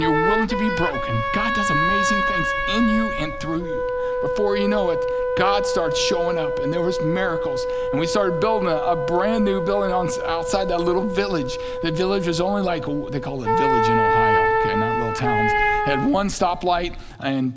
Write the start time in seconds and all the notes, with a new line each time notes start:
0.00 A4
0.49 B4
0.92 C#5
3.59 B4
13.45 A4
15.22 G#4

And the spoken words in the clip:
you're willing to be broken, God does amazing things in you and through you. Before you know it, God starts showing up and there was miracles. And we started building a, a, brand new building on, outside that little village. The village was only like, they call it village in Ohio, okay, not little towns. It had one stoplight and